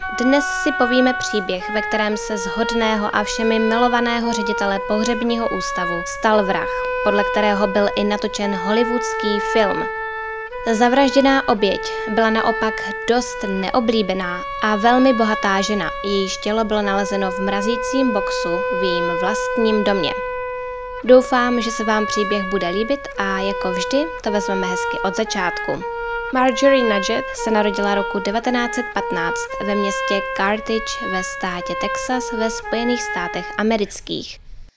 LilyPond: \new Staff \with { instrumentName = "oboe" } { \time 4/4 \tempo 4 = 57 fis'4. gis'8 ais'4 b'4 | ais'8 b'8 cis''4 b'2 | a'2 b'4 a'4~ | a'8 b'8 cis''2. |
b'1 | cis''2 b'4 ais'4 | gis'8 ais'8 c''4 ais'4 gis'8 ais'8 | c''4 cis''4 c''8 ais'8 gis'4 | }